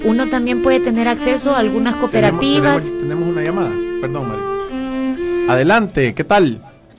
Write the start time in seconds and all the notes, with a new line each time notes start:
0.00 D#4
0.47 F4
0.95 D#4
1.17 D4
1.40 C4
1.88 D4
2.11 F4
2.33 G4
2.81 F4
4.21 G4
4.68 C4
5.16 F4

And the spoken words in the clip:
Uno también puede tener acceso a algunas cooperativas. Tenemos, una llamada. Perdón, Marilo. Adelante, ¿qué tal?